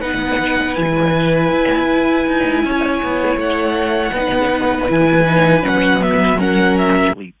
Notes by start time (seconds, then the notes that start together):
0.00 B3 D#4 B4 F#5
0.75 E3 E4 G#5
1.51 E4
2.27 D#4
2.63 C#4 C#5
3.03 B3
3.36 A3 F#5
4.12 B3 D#4 B4
4.87 E3 E4 G#5
5.26 D#4
5.62 F#3 C#4 F#5
6.01 B3 E5
6.38 C#4 A#4 F#5
6.78 E5